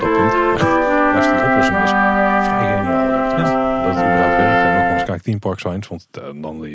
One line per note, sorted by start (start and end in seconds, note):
0.00 0.58 A3
0.00 0.28 E4
0.00 0.59 A4
0.00 0.56 C5
0.30 0.56 F4
0.56 1.13 B3
0.56 0.84 E4
0.56 3.95 G4
0.56 1.13 D5
0.85 1.41 D4
1.13 1.69 C4
1.13 1.71 E5
1.44 1.71 C4
1.71 2.83 G3
1.71 2.80 B3
1.71 2.84 D5
2.80 5.04 C4
2.80 3.40 C4
2.80 3.94 E5
3.40 3.93 C3
3.93 5.06 F3
3.93 5.07 A4
3.93 5.07 F5